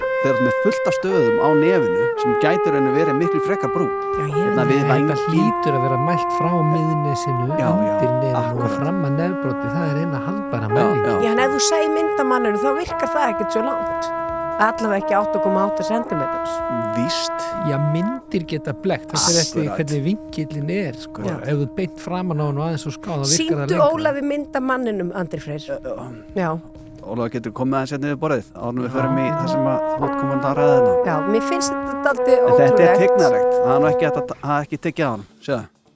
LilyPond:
\new Staff \with { instrumentName = "trombone" } { \time 4/4 \tempo 4 = 56 c''4 ais'4 gis'4 g'4 | gis'4 f'2 dis'4 | cis'2 gis'2 | e'2 dis'4 e'4~ |
e'4 dis'2.~ | dis'1~ | dis'2. e'8 dis'8 | cis'8 b8 cis'4 b2 | }